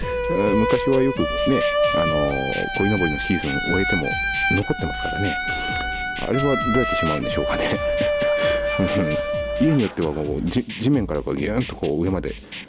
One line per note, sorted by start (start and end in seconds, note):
0.02 1.17 B4
1.17 2.30 D5
2.30 3.45 G5
3.46 4.03 F#5
4.03 4.61 G5
4.62 6.32 F#5
6.32 7.19 E5
7.22 9.79 D5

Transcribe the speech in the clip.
えー昔はよくね、あの、鯉のぼりのシーズン終えても残ってますからね。あれはどうやってしまうんでしょうかね。家によってはもう地面からこうギューンとこう上まで